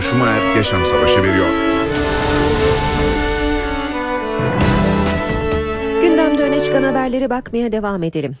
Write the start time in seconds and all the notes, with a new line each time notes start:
0.00 A#3 C#4 C#5 F#5
0.34 E5
0.62 B3 F#4 B4 D5
1.24 C#4 E4 A4 E5
1.87 D4 F#5
2.49 D3
3.14 D4
3.62 C#4
3.91 B3 B4
4.20 A3
4.54 G3 E5
5.19 A3 A4
5.77 C#4
6.08 D5
6.43 D3 F#4